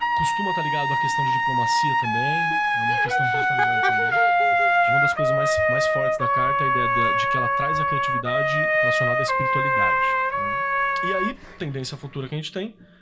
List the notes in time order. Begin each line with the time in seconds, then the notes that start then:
0.00 A#5
2.03 G#5
3.09 F#5
4.11 F5
5.15 D#5
6.19 C#5
8.24 D#5
9.28 C5
10.30 C#5